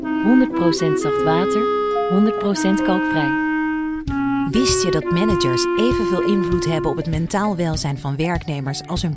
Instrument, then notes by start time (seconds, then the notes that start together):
clarinet
0.00 D#4
0.50 E4
0.76 F#4
0.99 G#4
2.52 D#4
4.04 C#4
4.50 F#4
5.02 F4